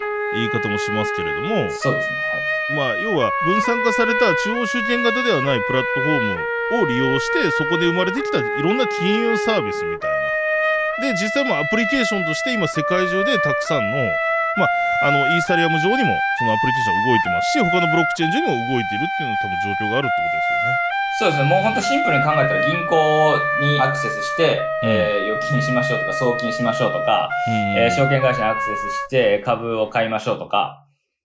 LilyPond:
\new Staff \with { instrumentName = "trumpet" } { \time 4/4 \tempo 4 = 66 gis'2 dis''4. cis''8 | b'4 cis''4 b'4 ais'4~ | ais'4 gis'2 dis''4 | e''2 d''4 e''4 |
f''4 g''4 a''4 f''4 | g''2 f''4 g''4 | f''8 dis''8 d''2 dis''4~ | dis''2 f''4 cis''4 | }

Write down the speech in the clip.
言い方もしますけれども。そうですね。はい。まあ、要は分散化された中央集権型ではないプラットフォームを利用して、そこで生まれてきたいろんな金融サービスみたいな。で、実際もアプリケーションとして今世界中でたくさんのまあ、あの、イーサリアム上にもそのアプリケーション動いてますし、他のブロックチェーン上にも動いているっていうのは多分状況があるってことですよね。そうですね。もう本当シンプルに考えたら銀行にアクセスして、うん、えー、預金しましょうとか、送金しましょうとか、うん、えー、証券会社にアクセスして株を買いましょうとか、